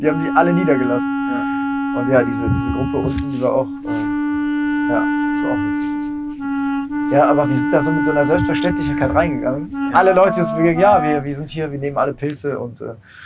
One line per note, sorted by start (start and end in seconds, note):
0.00 3.81 C#4
3.83 6.36 D4
6.36 6.87 C#4
6.87 9.67 D4
9.70 9.91 C#4
9.91 10.16 B3
10.20 10.71 A3
10.71 11.22 B3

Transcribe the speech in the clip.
Die haben sich alle niedergelassen. Ja. Und ja, diese, diese Gruppe unten, die war auch, äh, ja, das war auch witzig. Ja, aber wir sind da so mit so einer Selbstverständlichkeit reingegangen. Ja. Alle Leute jetzt gegangen, ja, wir, wir sind hier, wir nehmen alle Pilze und äh,